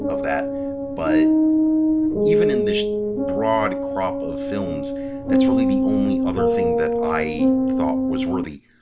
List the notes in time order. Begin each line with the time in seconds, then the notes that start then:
0.00 C#4
1.05 D#4
2.14 G#3
3.16 C#4
5.27 C4
6.36 A#3
7.38 C4